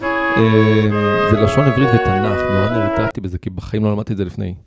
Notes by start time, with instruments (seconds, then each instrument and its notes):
0.00 tuba C#4, clarinet E4, oboe G#4, flute C#5
0.43 tuba A3, oboe C#5
0.86 tuba G#3, clarinet G#4, oboe C5, flute D#5
1.33 tuba C#4, oboe C#5, flute E5
1.78 tuba A#3, clarinet F#4, flute F#5
2.21 tuba B3, oboe B4, flute D#5
2.69 tuba C#4, clarinet E4, flute E5
2.92 oboe A#4